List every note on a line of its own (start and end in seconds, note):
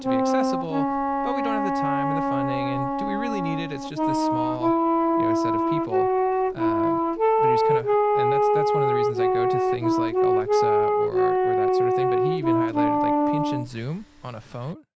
0.00 0.65 C4
0.65 3.91 C#4
3.92 4.57 D#4
4.57 5.86 E4
5.86 6.51 F#4
6.54 7.16 E4
7.16 7.81 A4
7.82 9.12 G#4
9.12 9.77 F#4
9.78 10.11 E4
10.11 10.43 F#4
10.44 11.09 G#4
11.09 12.39 F#4
12.39 12.70 E4
12.70 13.68 D4